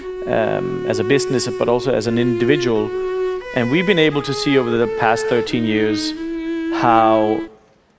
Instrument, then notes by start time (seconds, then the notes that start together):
viola
0.00 F#4
2.05 F4
2.75 F#4
3.40 B4
4.10 G#4
4.80 A4
5.48 D#4
6.15 E4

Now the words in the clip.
um, as a business, but also as an individual. And we've been able to see over the past 13 years how